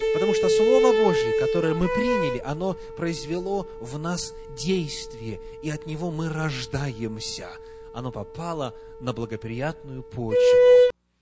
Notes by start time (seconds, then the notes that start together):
0.00 A4
1.83 B4
2.39 A4
10.30 B4